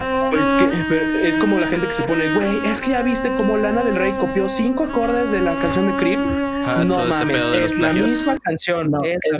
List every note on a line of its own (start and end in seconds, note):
0.00 0.34 C4
0.34 0.69 C#4
0.69 1.73 D#4
1.76 2.08 A#3
2.08 2.43 D#4
2.44 2.79 C#4
2.79 4.88 C4
4.88 6.97 C#4
6.97 8.37 D#4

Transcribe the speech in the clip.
Pues que pero es como la gente que se pone, güey, es que ya viste cómo Lana del Rey copió cinco acordes de la canción de Creep. Ah, no todo este mames, pedo de los es la misma canción, No, es la